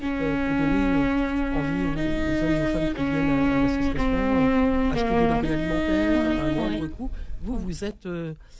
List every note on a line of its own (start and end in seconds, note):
0.00 1.96 C#4
1.96 2.94 D#4
2.96 3.94 C#4
3.97 4.94 C4
4.94 5.43 A#3
5.43 6.90 D#4